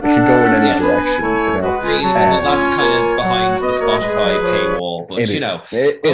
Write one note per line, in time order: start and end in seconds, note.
0.00 0.41 D4
0.00 1.18 D4
0.00 0.82 A4
0.00 0.78 F#5
0.42 0.80 C#4
0.78 1.20 B3
0.78 1.22 B4
0.78 1.58 G#5
1.18 1.60 A3
1.18 1.58 E4
1.18 1.62 C#5
1.58 2.01 G#3
1.58 1.78 F#4
1.58 2.03 B4
1.58 1.81 F#5
1.81 2.00 F4
1.81 2.00 G#5
2.00 2.42 F#3
2.00 2.40 F#4
2.00 3.61 C#5
2.00 2.40 A5
2.41 2.79 C#4
2.41 3.22 F4
2.41 3.19 G#5
2.79 3.19 A#3
3.19 3.59 F#3
3.19 4.02 F#4
3.19 3.59 F#5
3.59 3.79 B3
3.59 4.41 D#5
3.59 3.79 D#5
3.79 3.99 A#3
3.79 3.99 C#5
3.99 4.19 G#3
3.99 4.79 G#4
3.99 4.79 B4
4.23 4.40 F#3
4.40 4.79 F3
4.40 4.79 C#5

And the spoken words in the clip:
It can go in any Yes. direction, you know. Really, well, Um, that's kind of behind the Spotify paywall, but you know, It- we'll